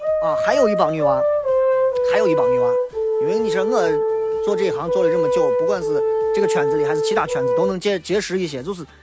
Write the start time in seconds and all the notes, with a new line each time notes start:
0.00 D#5
0.98 D5
1.43 C5
1.91 B4
2.93 A4
4.85 B4
5.79 A4
7.26 B4